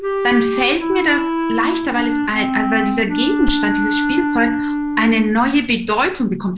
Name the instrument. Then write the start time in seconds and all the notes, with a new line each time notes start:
clarinet
0.00 G4
0.77 E4
1.91 D4
2.31 C4
3.06 D4